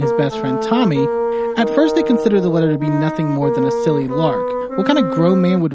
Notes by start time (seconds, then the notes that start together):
0.00 A#3
0.29 A3
0.93 A#3
1.56 D#3
2.78 D#4
3.40 A#3
4.08 B3
4.68 C4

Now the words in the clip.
his best friend Tommy. At first, they consider the letter to be nothing more than a silly lark. What kind of grown man would